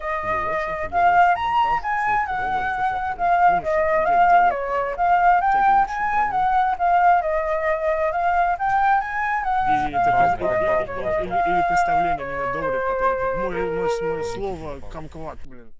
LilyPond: \new Staff \with { instrumentName = "flute" } { \time 4/4 \tempo 4 = 133 dis''2 f''4 ais''4 | gis''4 fis''2 f''4 | dis''4 f''4 cis''4 f''4 | g''4 gis''4 fis''4 f''4 |
dis''2 f''4 g''4 | gis''4 fis''4 f''4 dis''4 | cis''8 dis''8 f''2 cis''4 | c''2 ais'2 | }